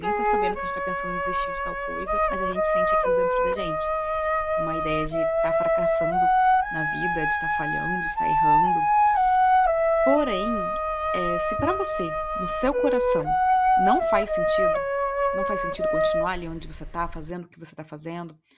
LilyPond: \new Staff \with { instrumentName = "flute" } { \time 4/4 \tempo 4 = 118 gis'4 cis''2. | dis''8 cis''8 dis''4 b'4 dis''4~ | dis''2 e''2 | fis''4 gis''2. |
a''4 gis''4 fis''4 e''4 | dis''1~ | dis''4 b'4 fis''4. e''8 | dis''4 cis''2 dis''4 | }